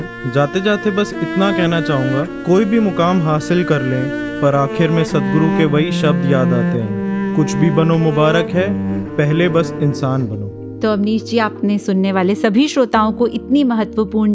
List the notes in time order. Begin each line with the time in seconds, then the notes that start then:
0.00 F4
1.13 E4
1.68 D4
2.25 C#4
3.38 D4
4.51 A3
5.10 G3
5.66 F3
6.80 G3
7.95 A3
8.49 G2
9.05 D3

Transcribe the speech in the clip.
जाते जाते बस इतना कहना चाहूँगा कोई भी मुकाम हासिल कर लें पर आखिर में सदगुरु के वही शब्द याद आते हैं। कुछ भी बनो मुबारक है पहले बस इंसान बनो। तो अवनीश जी आपने सुनने वाले सभी श्रोताओं को इतनी महत्वपूर्ण